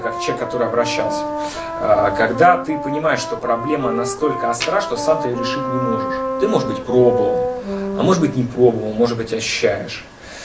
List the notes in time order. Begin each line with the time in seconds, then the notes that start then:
0.00 F4
0.38 E4
0.76 D4
1.54 E4
1.92 D4
2.30 C4
2.67 D4
3.03 E4
3.45 F4
3.79 G4
4.20 F4
4.59 E4
4.93 D4
5.34 C4
6.85 B3
7.62 G3